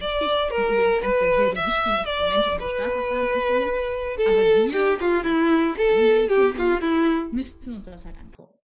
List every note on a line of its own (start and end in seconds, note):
0.00 0.50 D5
0.50 1.02 A#4
1.02 1.54 B4
1.55 2.05 E5
2.05 2.58 D5
2.59 4.17 B4
4.17 4.69 A4
4.72 4.98 G4
5.00 5.23 F4
5.23 5.76 E4
5.77 6.28 A4
6.28 6.55 G4
6.58 6.80 F4
6.80 7.33 E4